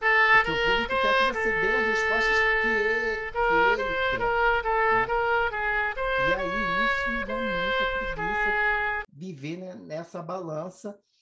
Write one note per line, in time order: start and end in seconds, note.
0.01 0.44 A4
0.44 0.88 A#4
0.88 1.33 C5
1.33 3.32 A4
3.34 3.77 A#4
3.77 4.19 C5
4.19 4.63 A#4
4.63 5.07 A4
5.07 5.51 A#4
5.51 5.95 G#4
5.96 6.37 C5
6.37 7.25 C#5
7.28 8.16 C5
8.17 9.05 G#4